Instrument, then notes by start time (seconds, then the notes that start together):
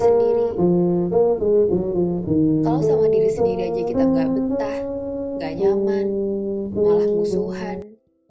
tuba
0.00 A#3
0.57 F3
1.11 A#3
1.39 G#3
1.71 F#3
1.94 F3
2.26 D#3
2.79 A3
3.37 A#3
3.94 C4
4.49 C#4
5.58 G3
6.75 G#3
7.29 F#3